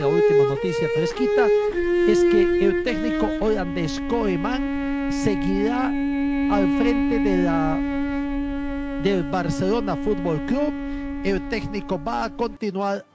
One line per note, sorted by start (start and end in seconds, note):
0.00 0.56 G#4
0.56 1.13 A#4
1.15 1.72 G#4
1.72 2.86 F4
2.86 3.43 D#4
3.44 12.57 C#4